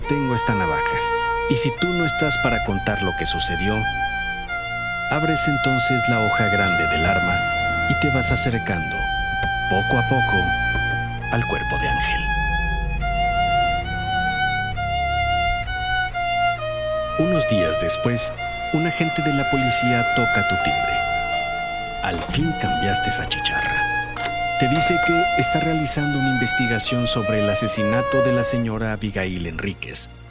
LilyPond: \new Staff \with { instrumentName = "violin" } { \time 4/4 \tempo 4 = 67 ais'2 f''4 g''4~ | g''4 f''2.~ | f''4. g''2~ g''8~ | g''8 gis''2 f''4 fis''8~ |
fis''8 f''4 fis''8 f''8 dis''4.~ | dis''8 f''2.~ f''8~ | f''4 fis''4 gis''4 f''4~ | f''4 fis''4 dis''4 cis''4 | }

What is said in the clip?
tengo esta navaja. Y si tú no estás para contar lo que sucedió, abres entonces la hoja grande del arma y te vas acercando, poco a poco, al cuerpo de Ángel. Unos días después, un agente de la policía toca tu timbre al fin cambiaste esa chicharra. Te dice que está realizando una investigación sobre el asesinato de la señora Abigail Enríquez,